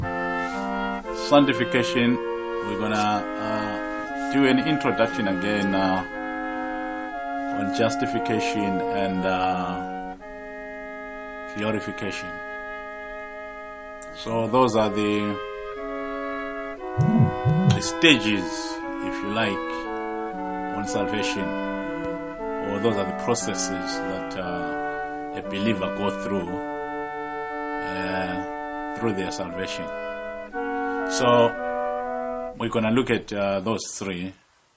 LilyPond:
<<
  \new Staff \with { instrumentName = "flute" } { \time 4/4 \tempo 4 = 59 f''4 c''4 cis''4 dis''4 | f''4 gis''4 fis''4 f''4~ | f''4 fis''4 dis''2~ | dis''2.~ dis''8 e''8~ |
e''8 fis''4 gis''2 fis''8~ | fis''4 e''2. | fis''4 d''4 fis''2~ | fis''4 e''4 fis''8 e''8 d''8 e''8 | }
  \new Staff \with { instrumentName = "oboe" } { \time 4/4 a'8 ais'8 c''4 ais'4 gis'4~ | gis'1 | ais'2 gis'2~ | gis'2~ gis'8 c''4 cis''8~ |
cis''8 b'2 cis''4. | a'8 b'4. a'4 g'4 | fis'4 b'4 a'2~ | a'4 b'4 fis'2 | }
  \new Staff \with { instrumentName = "clarinet" } { \time 4/4 c'4 f'2 dis'4 | cis'2 dis'4 cis'4~ | cis'2 c'2~ | c'2~ c'8 gis'4.~ |
gis'8 fis'4 e'2~ e'8 | d'2 cis'8 b8 cis'4 | d'1~ | d'2 cis'4 b4 | }
  \new Staff \with { instrumentName = "bassoon" } { \time 4/4 f8 g8 a8 f8 ais4 c'4 | cis'4 f4 c'4 cis'4 | ais4 fis4 gis2~ | gis2.~ gis8 cis'8~ |
cis'8 dis'4 e'8 dis'8 cis'8 b8 a8 | fis8 b8 g8 e8 a8 g8 fis8 e8 | d4 g4 d4 d'4~ | d'4 gis4 ais4 b4 | }
>>